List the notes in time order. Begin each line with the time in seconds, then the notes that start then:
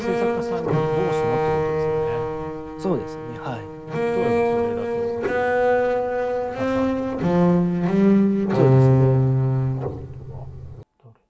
0.00 A#3
0.71 D#3
3.93 A#3
5.26 B3
6.54 C4
7.21 F3
7.86 G3
8.53 C3